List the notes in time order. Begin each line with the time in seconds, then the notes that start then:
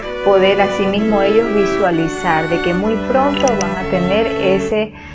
0.00 B3 F#4 B4 D5
0.95 C#4 E4 A4 E5
1.42 G4
1.89 D4 F#4 F#5
2.81 G3 B4 E5
3.77 A3 C#4 A4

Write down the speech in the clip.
poder asimismo ellos visualizar de que muy pronto van a tener ese,